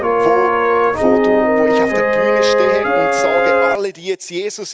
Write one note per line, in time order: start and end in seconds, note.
0.00 0.94 A#3
0.00 0.94 F4
0.00 0.97 A#4
0.00 0.96 C#5
0.94 1.87 D#4
0.94 1.44 G#4
0.94 2.83 D#5
1.01 1.90 C4
1.44 1.90 A#4
1.88 2.84 G#3
1.88 3.75 G#4
1.88 2.84 C5
2.83 3.75 C#4
2.83 3.29 C#5
2.83 3.75 F5
3.29 3.75 C5